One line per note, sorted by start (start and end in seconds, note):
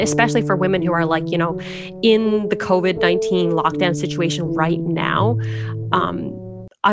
0.00 0.71 D3
0.77 1.48 E3
1.48 2.21 F#3
2.21 2.95 G#3
2.95 3.68 A3
3.68 4.42 D3
4.45 5.17 E3
5.17 5.91 A2
5.93 6.67 F#3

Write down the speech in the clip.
especially for women who are like, you know, in the COVID-19 lockdown situation right now, mm-hmm. um I